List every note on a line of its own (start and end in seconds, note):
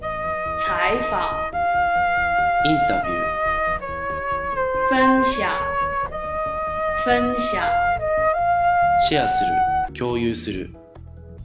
0.01 1.52 D#5
1.52 3.02 F5
3.02 3.78 D#5
3.80 4.56 C#5
4.56 5.31 C5
5.31 6.07 C#5
6.10 7.60 D#5
7.60 7.98 F5
7.98 8.33 D#5
8.33 9.09 F5
9.10 9.86 F#5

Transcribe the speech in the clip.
采访，インタビュー。分享，分享，シェアする。共有する。